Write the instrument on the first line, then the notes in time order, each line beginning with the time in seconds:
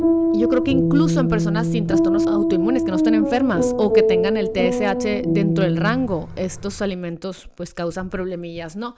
tuba
0.00 E4
0.70 E3
1.89 E4
2.89 D#4
3.20 C#4
3.56 B3
3.88 A3
4.57 B3
5.22 E3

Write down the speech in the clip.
y yo creo que incluso en personas sin trastornos autoinmunes, que no estén enfermas o que tengan el TSH dentro del rango, estos alimentos pues causan problemillas, ¿no?